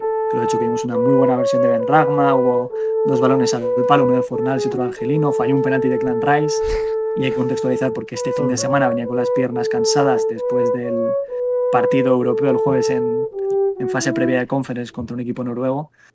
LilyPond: \new Staff \with { instrumentName = "horn" } { \time 4/4 \tempo 4 = 133 a'2 b'4 cis''4 | b'2 a'2 | b'4. a'8 gis'8 fis'8 a'4~ | a'1~ |
a'2 b'4 cis''4 | b'4 a'2 b'4 | cis''4 b'2 a'4~ | a'4. g'4 fis'8 e'4 | }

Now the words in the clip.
Pero de hecho que vimos una muy buena versión de Ben Ragma, hubo dos balones al palo, uno de Fornals y otro de Argelino, falló un penalti de Clan Rice. Y hay que contextualizar porque este fin de semana venía con las piernas cansadas después del partido europeo el jueves en, en fase previa de conference contra un equipo noruego.